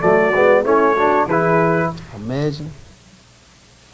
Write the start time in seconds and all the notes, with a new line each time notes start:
0.00 F#3 A3 F#4 D5
0.33 G#3 B3
0.63 A3 C#4 E4 C#5
0.95 D4 F#4
1.26 E3 E4 G#4 B4